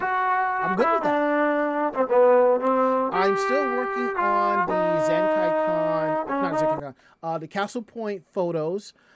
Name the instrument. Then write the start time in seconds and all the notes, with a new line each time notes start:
trombone
0.00 F#4
0.79 E4
1.02 D4
1.94 C4
2.09 B3
2.60 C4
3.13 G4
4.15 F4
4.69 D#4
6.28 C#4
6.51 D#4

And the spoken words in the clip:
I'm good with that. I'm still working on the Zenkai Con, not Zenkai Con, uh, the Castle Point photos.